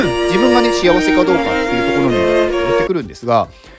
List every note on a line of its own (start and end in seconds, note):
0.00 0.83 A#3
0.00 0.83 F4
0.00 0.85 D5
0.00 0.82 A#5
0.82 1.24 D#4
0.82 1.25 D#4
0.82 2.10 A#4
0.82 1.24 G5
1.24 1.45 A#3
1.24 1.46 C#4
1.24 2.07 F5
1.46 1.67 C4
1.46 1.67 D#4
1.67 2.08 C#4
1.67 2.87 F4
2.07 2.49 A3
2.07 2.49 C5
2.07 2.49 D#5
2.49 2.87 A#3
2.49 2.87 A#4
2.49 2.87 C#5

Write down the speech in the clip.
自分がね幸せかどうかっていうところにも寄ってくるんですが